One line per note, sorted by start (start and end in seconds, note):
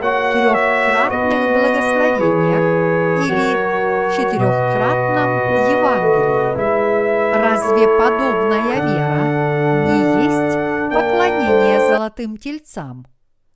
0.00 1.09 A#3
0.00 2.19 F#4
0.00 1.08 C#5
0.00 0.54 F#5
0.54 1.08 E5
1.08 2.18 B3
1.08 3.27 B4
1.08 2.19 D#5
2.18 3.27 E3
2.18 3.28 G#4
2.18 4.37 C#5
3.28 4.37 F#3
3.28 6.54 F#4
3.28 4.37 A#4
4.37 5.46 B2
4.37 7.64 B4
4.37 6.57 D#5
5.48 6.00 B3
6.00 6.55 A3
6.54 7.64 G#3
6.54 8.72 E4
6.54 7.61 E5
7.61 8.73 A3
7.61 10.91 A4
7.61 8.70 C#5
8.74 9.83 D3
8.74 11.98 D4
8.74 10.90 F#5
9.85 10.90 D4
10.90 11.45 A#3
10.90 11.46 A#4
10.90 11.98 G5
11.46 11.98 A3
11.46 11.98 C5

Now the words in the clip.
трехкратных благословениях или четырехкратном Евангелии. Разве подобная вера не есть поклонение золотым тельцам?